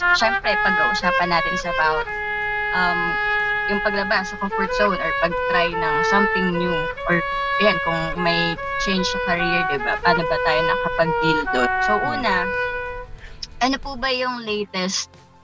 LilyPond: \new Staff \with { instrumentName = "oboe" } { \time 4/4 \tempo 4 = 147 f'8 g'8 gis'4. c''8 cis''4 | c''8 ais'8 gis'2.~ | gis'2. a'8 b'8 | cis''4 b'4 a'2 |
b'4 cis''2. | gis'4 cis''4 b'4 fis'4 | gis'8 ais'8 b'2 ais'4 | fis'2 b'2 | }